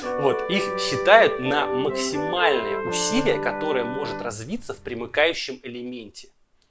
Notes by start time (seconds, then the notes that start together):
0.00 B3 F#4 B4 D5
0.25 A3
0.48 G3 G4
0.67 F#3
0.93 G3
1.17 A3
1.42 B3 D4 G4
1.67 G3
1.88 C4 E5
2.12 B3 D4 D5
2.35 A3 E4 A4 C5
2.62 G3
2.83 F3 D4
3.10 D3
3.29 G3 G4 B4